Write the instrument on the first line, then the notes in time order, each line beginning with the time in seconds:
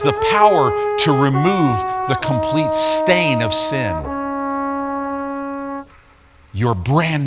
trombone
0.00 G#4
0.17 A4
0.38 G#4
1.33 F#4
2.21 D#4
4.05 C#4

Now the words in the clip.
the power to remove the complete stain of sin. You're brand